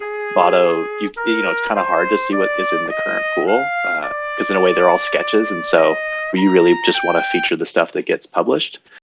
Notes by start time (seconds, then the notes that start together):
0.00 G#4
1.16 A#4
1.75 C5
2.31 D5
2.88 D#5
3.47 F5
4.02 D5
5.75 D#5
6.36 A#5
6.93 G5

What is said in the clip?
Botto, you you know, it's kind of hard to see what is in the current pool because in a way they're all sketches, and so you really just want to feature the stuff that gets published